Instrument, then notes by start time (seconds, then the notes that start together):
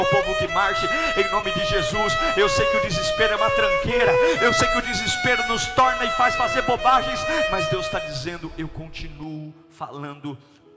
violin
0.00 C#5
0.23 D#5
0.48 E5
1.43 D#5
1.93 E5
2.39 C#5
2.90 D#5
3.36 C#5
3.89 B4
4.35 E5
4.82 F#5
5.82 E5
6.77 D#5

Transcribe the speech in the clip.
ao povo que marche em nome de Jesus. Eu sei que o desespero é uma tranqueira, eu sei que o desespero nos torna e faz fazer bobagens, mas Deus está dizendo: eu continuo falando